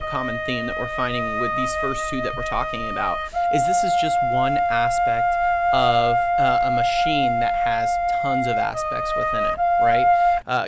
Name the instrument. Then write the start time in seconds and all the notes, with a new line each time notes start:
flute
0.00 D#5
3.32 F5
8.72 D#5
9.56 F5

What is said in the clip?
common theme that we're finding with these first two that we're talking about is this is just one aspect of uh, a machine that has tons of aspects within it, right? Uh,